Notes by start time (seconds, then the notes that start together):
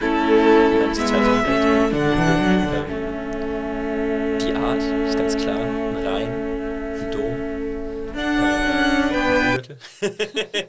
0.00 A3 C#4 E4 A4
0.95 G#3 B3 E5
1.21 B4
1.45 A3 C#4 A4
1.90 D3 D4 F#5
2.16 E3
2.39 F#3
2.64 D3
2.87 A3 C#4 E5
8.14 D4 F#5
8.66 C#4
9.10 B3 B4 G5